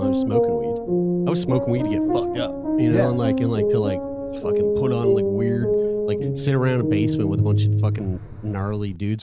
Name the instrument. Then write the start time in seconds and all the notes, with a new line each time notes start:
tuba
0.00 C4
0.31 A#3
0.86 F3
1.49 C#4
1.79 D#4
2.09 F4
2.35 C#4
2.64 D#4
2.94 C#4
3.21 C4
3.55 G#3
3.83 C#4
4.42 G#3
5.02 G3
5.61 G#3
6.19 C#3
6.79 D#3
7.36 G#2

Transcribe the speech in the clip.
and I was smoking weed. I was smoking weed to get fucked up. You know, Yeah. and like and like to like fucking put on like weird. Like sit around a basement with a bunch of fucking gnarly dudes